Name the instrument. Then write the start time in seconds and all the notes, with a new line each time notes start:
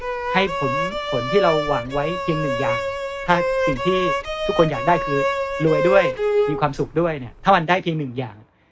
violin
0.00 B4
0.47 C#5
0.91 D5
1.90 C#5
3.28 C5
3.76 C#5
4.24 D#5
4.73 C#5
5.66 C5
6.16 G#4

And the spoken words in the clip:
ให้ผลผลที่เราหวังไว้เพียงหนึ่งอย่างถ้าสิ่งที่ทุกคนอยากได้คือรวยด้วยมีความสุขด้วยเนี่ย ถ้ามันได้เพียงหนึ่งอย่าง